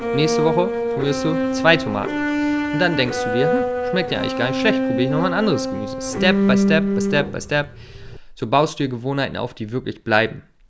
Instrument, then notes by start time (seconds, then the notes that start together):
double bass
0.00 A#3
1.02 C4
2.06 D4
3.09 B3
4.10 C4
6.15 G3